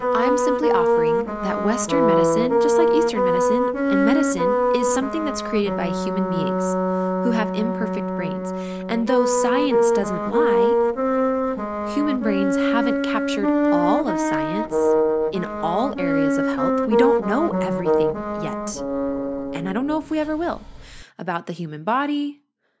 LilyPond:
\new Staff \with { instrumentName = "bassoon" } { \time 4/4 \tempo 4 = 96 b4 ais4 gis4 e4 | ais4 b4 cis'4 b4 | gis4 fis2.~ | fis2~ fis8 b4 ais8 |
gis8 ais4 c'4 gis4 cis'8~ | cis'4. d'4 dis'4 dis8~ | dis8 gis4 cis'4 c'8 ais8 gis8 | fis8 dis8 gis4 cis2 | }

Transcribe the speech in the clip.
I'm simply offering that Western medicine, just like Eastern medicine and medicine, is something that's created by human beings who have imperfect brains. And though science doesn't lie, human brains haven't captured all of science in all areas of health. We don't know everything yet. And I don't know if we ever will about the human body,